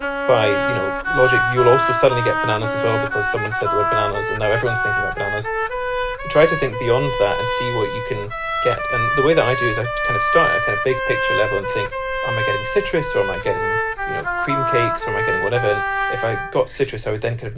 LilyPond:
\new Staff \with { instrumentName = "oboe" } { \time 4/4 \tempo 4 = 116 cis'2 fis'4 e'4 | dis'4 cis'4 fis'8 gis'16 fis'16 e'4 | a'8 gis'8 fis'4 gis'8 a'8 b'4 | cis''4 b'2. |
e''4 d''4 cis''4 d''4~ | d''4 c''4. b'8 c''4~ | c''4 b'4 a'4 g'8 f'8 | e'4 a'4 g'2 | }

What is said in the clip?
By you know logic, you'll also suddenly get bananas as well because someone said the word bananas, and now everyone's thinking about bananas. Try to think beyond that and see what you can get. And the way that I do is I kind of start at a kind of big picture level and think, am I getting citrus or am I getting you know cream cakes or am I getting whatever? And if I got citrus, I would then kind of